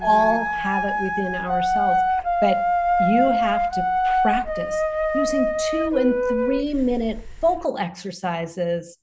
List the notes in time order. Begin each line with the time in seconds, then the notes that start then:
0.00 G#5
1.46 F#5
2.23 F5
3.69 F#5
4.44 D#5
5.91 B4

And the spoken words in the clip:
all have it within ourselves, but you have to practice using two and three minute focal exercises